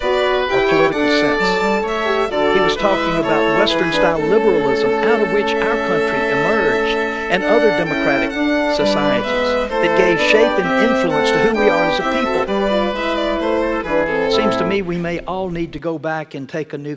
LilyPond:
<<
  \new Staff \with { instrumentName = "violin" } { \time 4/4 \tempo 4 = 130 d''4 g''4 fis''4 a''4 | e''4 d''4 e''4 cis''4 | b'4 a'2. | e''1 |
fis''4 g''4 fis''4 d''4 | e''4 c''4 d''4 e''4 | fis''4 g''4 e''4 d''4 | e''8 d''8 c''4 b'8 a'4. | }
  \new Staff \with { instrumentName = "oboe" } { \time 4/4 b'4. cis''8 d''2 | cis''4 a'4 b'4 a'4 | gis'4 a'2.~ | a'1~ |
a'2. b'4~ | b'4 a'4. g'4. | a'4 g'4. a'8 b'4~ | b'4. a'8 gis'4 e'4 | }
  \new Staff \with { instrumentName = "horn" } { \time 4/4 fis'4 g'4 a'2~ | a'8 g'8 fis'4 e'2~ | e'8 d'8 cis'2.~ | cis'1 |
d'4 e'4 d'2 | b4 e'4 d'4 c'4~ | c'4 d'4 e'8 fis'8 g'8 f'8 | e'2 d'8 c'4. | }
  \new Staff \with { instrumentName = "bassoon" } { \time 4/4 b4 e'4 d'4 fis8 g8 | a4 d4 gis4 a4 | e4 a2.~ | a1 |
d'4 cis'4 d'4 g4 | gis4 a4 b4 c'4 | a4 b4 c'4 g4 | gis4 a4 e4 a,4 | }
>>